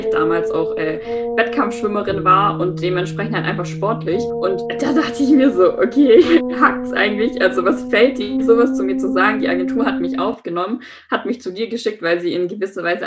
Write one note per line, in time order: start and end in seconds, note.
0.00 1.03 A3
1.03 2.06 A#3
2.08 4.11 D#3
4.11 6.17 A#3
6.22 8.27 B3
8.27 10.34 C4